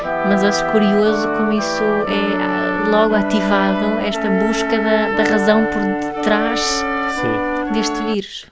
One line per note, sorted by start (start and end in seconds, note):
0.00 1.02 E3
0.00 1.06 B3
0.00 1.02 G4
0.00 1.04 E5
1.02 1.54 D3
1.02 2.06 A3
1.02 1.53 F#4
1.02 3.08 D5
1.56 2.05 E3
1.56 2.04 G4
2.04 3.07 F#3
2.04 4.10 D4
2.04 3.06 A4
3.08 4.10 G3
3.08 4.10 B4
3.08 5.12 E5
4.10 5.10 A3
4.10 5.12 C#4
4.10 6.13 A4
5.10 6.12 D3
5.10 6.11 D4
5.10 8.14 F#5
6.11 6.64 D4
6.11 7.12 A4
6.11 7.65 D5
6.64 7.14 C#4
7.14 7.65 B3
7.14 8.14 D4
7.65 8.14 A3
7.65 8.14 C#5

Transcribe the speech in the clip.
mas acho curioso como isso é ah, logo ativado, esta busca da, da razão por detrás Sim. deste vírus.